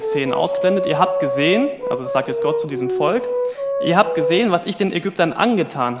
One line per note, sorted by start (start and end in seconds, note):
0.00 0.22 A4
0.24 0.44 B4
0.44 1.78 C#5
1.79 2.01 B4
2.02 2.24 C#5
2.25 2.69 A#4
2.69 3.14 F#4
3.16 3.55 B4
3.55 3.99 C#5
4.03 4.47 B4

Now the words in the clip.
Szenen ausgeblendet, ihr habt gesehen, also das sagt jetzt Gott zu diesem Volk, ihr habt gesehen, was ich den Ägyptern angetan